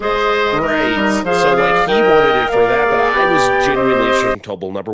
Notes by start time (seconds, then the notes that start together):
0.00 G#3 G#4 C5 D#5
0.61 D#4 A#4
0.95 G3
1.23 F3 G#4 C5 F5
1.57 D5
1.86 D#3 A#4 D#5 G5
2.48 A#3 D5 F5
2.83 G#4
3.12 B3 G4 G5
3.74 C4 C5 D#5